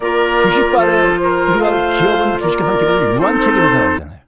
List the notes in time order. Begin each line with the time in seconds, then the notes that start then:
0.00 A#3 F4 A#4 D5
0.76 F3 A4 C5
1.23 A#4
1.58 A3 C5 F5
2.39 A#3 A#4 D5
3.18 C4 D#4 A4 C5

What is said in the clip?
주식 발행 우리가 기업은 주식회사는 기본적으로 유한 책임 회사라고 그러잖아요.